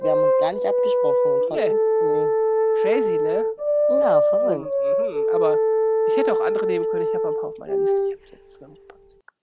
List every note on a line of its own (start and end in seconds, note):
0.00 0.51 C5
0.52 1.52 B4
1.52 3.57 A4
3.57 4.60 D5
4.62 5.12 C#5
5.12 7.67 A4
7.67 8.18 G4